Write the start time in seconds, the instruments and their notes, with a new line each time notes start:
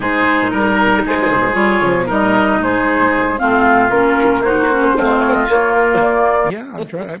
0.00 bassoon G#3, clarinet D#4, oboe G#4, flute C5
0.50 bassoon G3, flute A#4, oboe A#4
1.05 bassoon G#3, oboe G#4, flute C5
1.52 bassoon G3, clarinet F4, flute C#5
1.84 bassoon F3
2.06 bassoon G3, clarinet D#4, oboe A#4, flute D#5
2.61 bassoon G#3, oboe G#4, flute C5
3.37 bassoon A3, clarinet C4, oboe F4, flute F5
3.90 bassoon A#3, clarinet C#4, flute A#4
4.44 clarinet D#4, oboe F#4, flute C5
4.71 clarinet C#4
4.96 bassoon A3, clarinet C4, oboe F4
5.20 flute C#5
5.33 flute D#5
5.49 bassoon A#3, clarinet A#3, flute C#5
5.72 flute A#4
6.01 flute D5